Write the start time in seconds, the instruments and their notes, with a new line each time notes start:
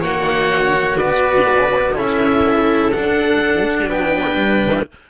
0.00 double bass A#3, cello F#4, viola C#5, oboe F#5
0.97 double bass B3, viola B4, oboe D5
1.94 double bass C#4, cello E4, viola A4, oboe E5
2.91 cello D4, double bass D4, oboe F#5
3.88 double bass B3, viola B4, oboe G5
4.34 double bass G3